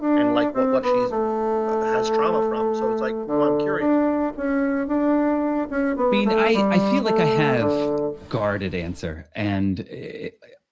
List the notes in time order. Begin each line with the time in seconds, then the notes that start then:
0.00 D4
0.53 C4
0.82 B3
1.10 A3
3.26 D3
3.78 D4
4.37 C#4
4.87 D4
5.70 C#4
5.96 B3
6.24 A3
6.53 G3
7.03 A3
7.58 D3